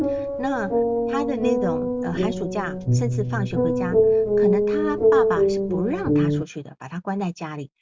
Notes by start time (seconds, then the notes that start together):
0.00 C#4
0.69 A#3
1.41 B3
2.16 F#3
2.86 B2
3.54 B3
3.92 A3
4.25 G#3
5.00 A3
5.35 G3
5.69 F#3
6.05 D3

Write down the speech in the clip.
那。他的那种呃寒暑假，甚至放学回家，可能他爸爸是不让他出去的，把他关在家里。